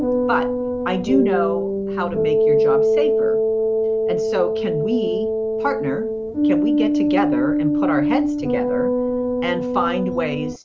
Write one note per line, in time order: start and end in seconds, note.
0.00 1.05 B3
1.06 2.11 G3
2.14 6.33 A3
6.33 8.44 D4
8.44 10.54 B3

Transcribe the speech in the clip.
but I do know how to make your job safer. And so, can we partner? Can we get together and put our heads together and find ways